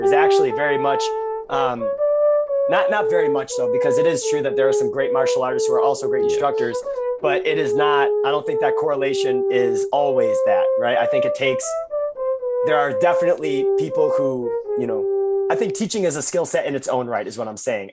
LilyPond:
\new Staff \with { instrumentName = "horn" } { \time 4/4 \tempo 4 = 121 g'4 a'2 b'8 cis''8 | d''4 cis''4 a'4 b'4~ | b'8 a'8 gis'4 b'4 a'4 | gis'4 a'8 b'16 cis''16 b'8 fis'8 gis'4~ |
gis'4 a'4 g'2 | c''2 d''4 c''8 e''8 | d''8 c''8 b'4 c''4 g'4 | c''4 ais'8 gis'8 g'2 | }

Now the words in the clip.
Is actually very much um, not not very much so because it is true that there are some great martial artists who are also great yes. instructors but it is not i don't think that correlation is always that right i think it takes there are definitely people who you know i think teaching is a skill set in its own right is what i'm saying